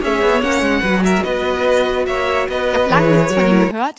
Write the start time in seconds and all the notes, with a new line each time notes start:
0.00 C#4 G#4 C#5 E5
0.21 B3
0.41 A#3 C#4 F#5
0.60 G#3
0.80 F#3 F#4 B4
1.04 A#4 E5
1.23 B3 B4 D#5
2.06 A#3 C#5 E5
2.48 B3 B4 D#5
2.89 E3 G#4 C#5
3.29 F#3 F#4 A#4
3.49 E4